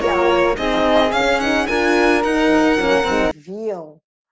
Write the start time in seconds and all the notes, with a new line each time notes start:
0.00 A#3 F4 A#4 C#5
0.56 C4 D#4 G#4 D#5
1.10 C#4 F5
1.39 D#4 F#5
1.66 D4 F4 A#4 G#5
2.23 D#4 F#5
2.77 A#3 C#4
3.04 C4 D#4